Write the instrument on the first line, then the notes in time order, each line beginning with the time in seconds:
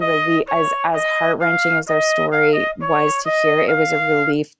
trumpet
0.00 D#5
0.46 C#5
0.93 D#5
1.40 F5
1.87 D#5
2.31 F5
2.52 D#5
2.80 C#5
3.24 D#5
3.67 F5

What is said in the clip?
relief as as heart wrenching as their story was to hear. It was a relief